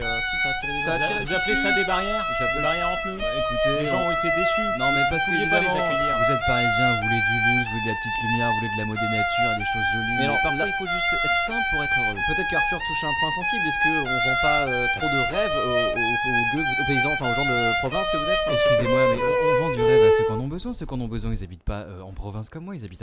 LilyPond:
\new Staff \with { instrumentName = "violin" } { \time 4/4 \tempo 4 = 94 fis''4 gis''4 fis''4 e''4~ | e''4 dis''4 e''4. f''8 | g''4 e''4 f''4 g''4 | a''2 f''4 g''4~ |
g''4 f''4 g''4 gis''4 | ais''4 gis''4 f''4 g''8 f''8 | dis''4 gis''4 g''4 f''4 | dis''4 d''8 c''8 b'4 a'4 | }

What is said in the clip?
euh, si, ça a attiré des gens. A Vous, attiré- vous appelez ça des barrières Des barrières en pneus Bah, écoutez, Les gens on- ont été déçus. Non, mais parce Vous que pas les accueillir. vous êtes parisien, vous voulez du luxe, vous voulez de la petite lumière, vous voulez de la mode des natures et des choses jolies. Mais Mais, alors, parfois, là- il faut juste être simple pour être heureux. Peut-être qu'Arthur touche un point sensible. Est-ce qu'on vend pas euh, trop de rêves aux, aux, aux gueux aux paysans, enfin aux gens de province que vous êtes Enfin, Excusez-moi, mais que- on, on vend du rêve à ceux qui en ont besoin. Ceux qui en ont besoin, ils habitent pas euh, en province comme moi, ils habitent